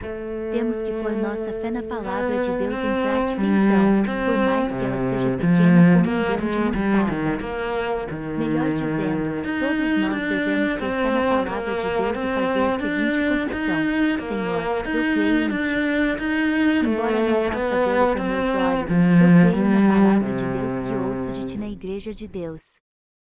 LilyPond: \new Staff \with { instrumentName = "cello" } { \time 4/4 \tempo 4 = 89 a2. b4 | c'4 g4 c'4 c4 | f4 ais8 gis8 g8 dis8 ais4 | dis2 dis'4 d'4 |
c'4 ais4 c'4 d'4 | dis'4 ais4 dis'4 d'4 | dis'4 a4 b4 c'4 | f4 g4 c2 | }